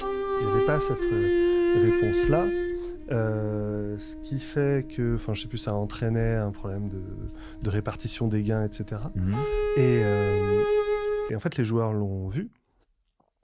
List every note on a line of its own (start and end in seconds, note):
0.00 0.98 G4
0.98 2.94 F4
2.94 9.33 D#4
9.33 11.29 G#4